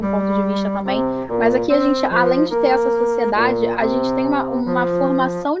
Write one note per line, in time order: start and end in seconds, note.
0.01 0.84 G3
0.84 1.26 C3
1.28 1.68 A#2
1.68 2.10 C4
2.10 2.49 F3
2.49 3.33 A#3
3.35 3.77 A#2
3.78 4.62 C3
4.65 5.46 F3